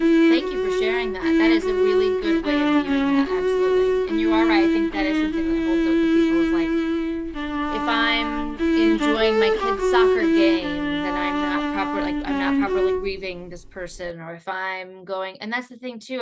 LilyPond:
\new Staff \with { instrumentName = "viola" } { \time 4/4 \tempo 4 = 147 e'4 fis'2 e'4 | fis'4. e'8 d'4 cis'4 | fis'2 e'2 | dis'4 e'2.~ |
e'2 d'2~ | d'4 e'4 d'8 a'4 g'8 | fis'4 e'4 d'2~ | d'2 cis'4 fis'4 | }